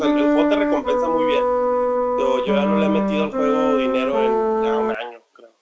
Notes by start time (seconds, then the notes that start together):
0.00 D4
0.83 B3
2.46 G3
3.31 C4
4.12 A3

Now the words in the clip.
el, el juego te recompensa muy bien. Yo, yo ya no le he metido al juego dinero en ya un año, creo.